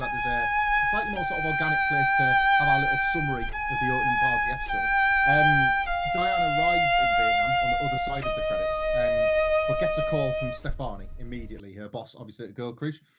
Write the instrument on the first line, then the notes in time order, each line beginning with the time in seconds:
violin
0.00 G#5
1.16 G5
3.52 G#5
4.68 G5
5.86 F5
8.22 D#5